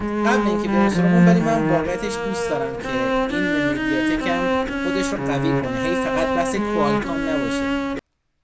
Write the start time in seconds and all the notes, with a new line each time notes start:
0.00 G#3
0.67 G3
0.94 F3
1.40 D#3
1.85 A#3
2.83 C4
3.30 D4
3.76 D#4
4.20 C4
4.68 C#4
5.17 C#3
5.64 C4
6.55 G#3
7.03 C#4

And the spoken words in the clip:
قبل اینکه بریم سراغ اون ولی من واقعیتش دوست دارم که این مدیاتکم خودش رو قوی کنه. هی فقط بحث Qualcomm نباشه.